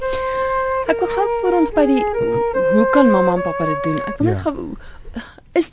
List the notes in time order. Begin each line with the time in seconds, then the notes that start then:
0.00 C5
0.86 A#4
1.72 G#4
2.13 A#4
2.54 C5
3.35 C#5